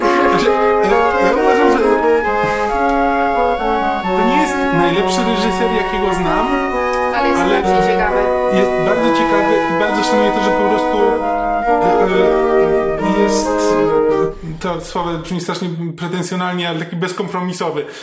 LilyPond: <<
  \new Staff \with { instrumentName = "flute" } { \time 4/4 \tempo 4 = 134 cis''4 dis''4 f''4 fis''4 | gis''2 f''2 | fis''4 a''4 gis''4 ais''4~ | ais''2. gis''4~ |
gis''4 fis''4 dis''2 | gis''2 fis''2~ | fis''4 f''2 dis''4~ | dis''4 ais'4 c''4 ais'4 | }
  \new Staff \with { instrumentName = "viola" } { \time 4/4 gis'2 cis''8 c''8 ais'4 | gis'8 ais'8 c''4 cis''2~ | cis''1~ | cis''2 dis''2 |
cis''8 b'8 ais'4 b'2~ | b'1~ | b'2 ais'8 gis'8 g'4~ | g'4 ais'4 gis'4. g'8 | }
  \new Staff \with { instrumentName = "saxophone" } { \time 4/4 f'4 gis'2 fis'8 f'8 | dis'4 gis'2. | cis'4 fis'4. f'8 fis'4~ | fis'1 |
f'4 fis'2. | e'2 dis'2~ | dis'2 d'4 ais4~ | ais4 dis'2. | }
  \new Staff \with { instrumentName = "bassoon" } { \time 4/4 cis'4 c'4 ais8 cis'8 dis'8 cis'8 | c'8 ais8 gis4 cis'4. b8 | a8 gis8 fis4 cis'4 fis4~ | fis4 fis'8 f'8 dis'8 cis'8 b4 |
cis'4 fis4 b4 b,4 | e2 b2~ | b8 ais8 gis4 ais4 dis4~ | dis4 g4 gis4 dis4 | }
>>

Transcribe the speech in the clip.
Znaczy, e, ja uważam, że to nie jest najlepszy reżyser, jakiego znam, Ale jest Ale- strasznie ciekawy. jest bardzo ciekawy i bardzo szanuję to, że po prostu y, jest to słowo brzmi strasznie pretensjonalnie, ale taki bezkompromisowy.